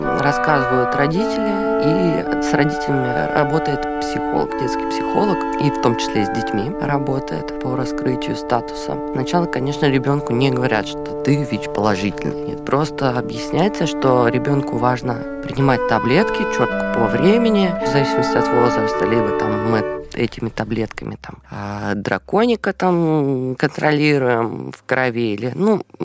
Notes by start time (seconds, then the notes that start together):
0.00 B3 F#4 D5
1.11 A3 C#4 A4 E5
2.22 D4 F#5
4.47 C#4 E4 A5
6.14 G5
6.66 D4 F#5
10.00 D3
13.31 D4
15.00 C#4
15.57 B3 B4
16.13 A3
16.68 G3 E5
17.78 A3 C#4 A4
18.35 D5
18.89 D3 F#4